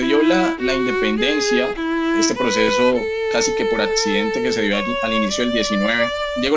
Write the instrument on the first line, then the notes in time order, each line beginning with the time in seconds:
violin
0.01 E4
0.59 F#4
1.16 G#4
1.76 E4
2.34 B4
2.94 A4
4.71 C#5
5.29 D5